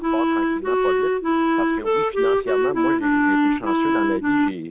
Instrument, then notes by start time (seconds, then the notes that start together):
clarinet
0.00 E4
0.61 F#4
1.21 E4
1.82 A4
2.13 G4
2.44 F#4
2.72 E4
2.99 D4
3.62 E4
4.19 D4